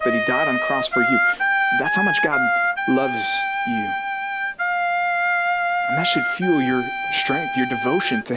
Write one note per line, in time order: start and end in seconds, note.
0.00 0.89 D#5
0.91 1.37 F5
1.39 1.83 G5
1.83 2.29 G#5
2.30 2.76 F5
2.76 4.57 G5
4.57 6.40 F5
6.40 8.23 G5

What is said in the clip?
that he died on the cross for you. That's how much God loves you. And that should fuel your strength, your devotion to